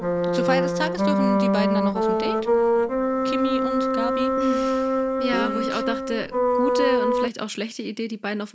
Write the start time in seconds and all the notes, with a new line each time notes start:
0.00 F3
0.96 G3
1.93 A3
2.45 A#3
2.87 C4
6.31 B3